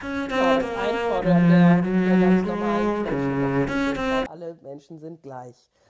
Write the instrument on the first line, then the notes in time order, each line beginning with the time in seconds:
cello
0.01 C#4
0.29 C4
0.60 A#3
1.24 F3
1.83 F#3
2.44 G#3
3.10 C#3
3.68 C#4
3.95 C4